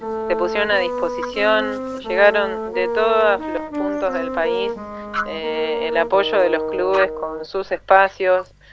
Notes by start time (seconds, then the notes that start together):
0.00 A3
0.68 B3
1.33 C4
2.03 A3
2.71 A#3
3.38 D#4
3.71 D4
4.06 C4
4.42 A#3
4.75 G#3
5.41 A#3
6.11 D#3